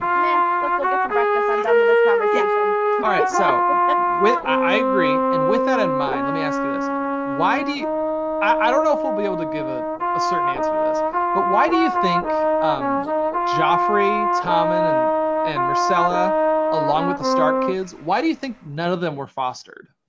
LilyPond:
\new Staff \with { instrumentName = "trombone" } { \time 4/4 \tempo 4 = 108 f'4. fis'8 gis'4 ais'4 | gis'4. fis'8 f'2 | c'2. cis'4~ | cis'2 dis'2~ |
dis'2 f'4 dis'4 | f'4 fis'8 f'8 dis'4 cis'8 dis'8 | f'2 dis'2 | f'4 dis'4. cis'8 c'4 | }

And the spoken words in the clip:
"Meh, let's go get some breakfast. I'm done with this conversation." Yeah. All right, so with I, I, agree, and with that in mind, let me ask you this: Why do you? I, I don't know if we'll be able to give a, a certain answer to this, but why do you think um, Joffrey, Tommen, and and Myrcella along with the Stark kids, why do you think none of them were fostered